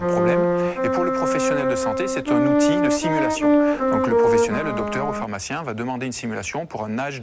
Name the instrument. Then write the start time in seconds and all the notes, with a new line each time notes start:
bassoon
0.00 F3
0.74 C4
2.25 D4
3.01 D#4
3.39 D4
3.78 C4
4.09 A#3
4.50 G#3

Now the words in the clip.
de problème. Et pour le professionnel de santé, c'est un outil de simulation. Donc le professionnel, le docteur ou le pharmacien va demander une simulation pour un âge